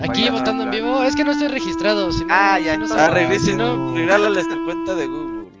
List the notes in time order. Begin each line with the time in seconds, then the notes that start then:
0.00 C4
0.78 D4
1.55 E4
2.32 D#4
3.13 E4